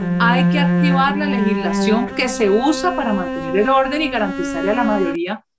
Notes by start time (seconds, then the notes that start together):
0.00 F3
1.05 G3
2.09 C4
4.15 C#4